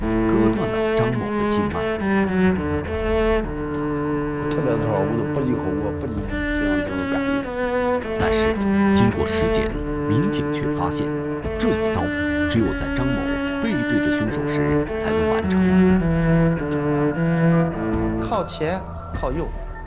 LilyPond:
\new Staff \with { instrumentName = "cello" } { \time 4/4 \tempo 4 = 105 a,4 a4 gis4 a8 g8 | fis8 d8 a4 d2~ | d2. d'4 | cis'4 b4 a4 g4 |
a4 d2. | a4 d'4 cis'2 | d'4 d4 a4 fis4 | e4 d4 e4 a,4 | }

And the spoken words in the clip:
割断了张某的静脉。特别的时候，我都不计后果，不计这样都是干你的。但是，经过尸检，民警却发现，这一刀只有在张某背对着凶手时才能完成。靠前，靠右。